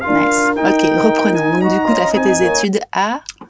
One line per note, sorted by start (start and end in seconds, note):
0.00 0.56 F4
0.00 1.57 A#4
0.00 0.53 F5
0.06 0.55 D4
0.55 1.87 D#4
0.55 1.61 D#4
0.55 1.34 G5
1.34 1.61 G#5
1.57 1.86 F#4
1.57 2.36 D#5
1.57 2.13 A#5
1.86 2.13 C#4
1.86 2.12 F4
2.12 2.40 C4
2.12 2.64 D#4
2.12 2.64 G#5
2.41 2.64 A#3
2.41 2.64 C#5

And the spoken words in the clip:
Nice. Ok, reprenons. Donc du coup, tu as fait tes études à...